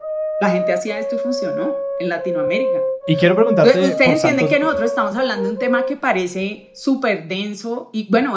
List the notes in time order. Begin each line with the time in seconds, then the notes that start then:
0.00 D#5
0.86 C#5
2.16 C5
3.00 C#5
3.86 D#5
4.28 C#5
5.15 C5
5.34 A#4
5.55 C5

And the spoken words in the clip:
La gente hacía esto y funcionó en Latinoamérica. Y quiero preguntarte... Ustedes entienden que nosotros estamos hablando de un tema que parece súper denso y bueno,